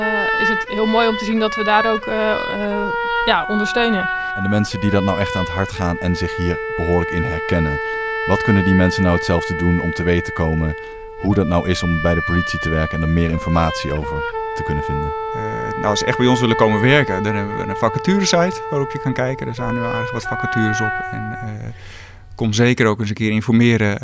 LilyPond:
\new Staff \with { instrumentName = "oboe" } { \time 4/4 \tempo 4 = 89 a'4 b'4 cis''4 b'4 | ais'4 fis'2 b'4~ | b'8 a'2.~ a'8~ | a'1~ |
a'8. d''2. c''16~ | c''8. ais'8 a'2~ a'8.~ | a'1~ | a'4 b'4 fis'2 | }